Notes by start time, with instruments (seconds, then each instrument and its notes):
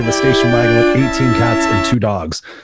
0.00 cello E4, viola G4, violin D5 G5
0.49 cello D4, viola F4
0.96 cello C#4, viola E4, violin E5 A5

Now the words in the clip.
of a station wagon with 18 cats and two dogs.